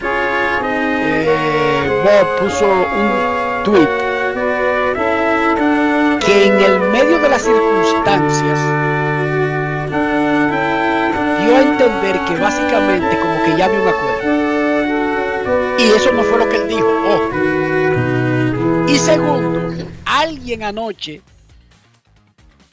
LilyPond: <<
  \new Staff \with { instrumentName = "trumpet" } { \time 4/4 \tempo 4 = 97 cis''4 dis''4 fis''2 | f''2 fis''4 d''4 | e''4 fis''4 e''4 d''4 | cis''4 d''2. |
fis''4 g''4 fis''2 | g''4 a''2 fis''4~ | fis''4 d''2 cis''4 | b'2 gis'2 | }
  \new Staff \with { instrumentName = "saxophone" } { \time 4/4 gis'2 cis''4 c''4 | cis''2. b'4 | a'2 b'2 | a'2. fis'4 |
a'1 | b'4 a'4 cis''4 d''4 | a'4 b'2 a'4 | fis'2 e'2 | }
  \new Staff \with { instrumentName = "cello" } { \time 4/4 f'4 dis'4 ais'4 gis'4~ | gis'2 fis'2 | e'4 d'4 b2 | e'4 fis'2. |
d'4 e'4 d'4 cis'4 | d'4 e'4 a'2 | fis'2 e'2 | fis'4 dis'4 b2 | }
  \new Staff \with { instrumentName = "tuba" } { \time 4/4 cis'4 c'4 ais4 gis4 | cis'4 b4 ais4 b4 | cis'4 d'4 gis2 | a4 d2. |
d'4 cis'4 d'4 cis'4 | b4 cis'4 a4 d'4~ | d'8 cis'8 b4 gis4 a4 | dis4 b,4 e2 | }
>>